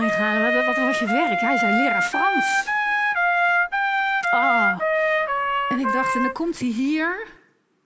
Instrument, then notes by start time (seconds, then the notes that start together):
trumpet
0.00 D#5
1.06 F5
2.12 G5
2.65 G#5
3.15 F5
3.71 G5
4.23 F5
4.79 D#5
5.27 C#5
5.83 C5